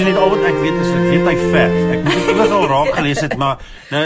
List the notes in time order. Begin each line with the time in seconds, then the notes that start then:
0.00 D#3 G4 A#4 D5
0.31 C5
0.67 F3 F4
1.36 F2 A4
1.73 D#4
2.04 A#2 D4 F4 A#4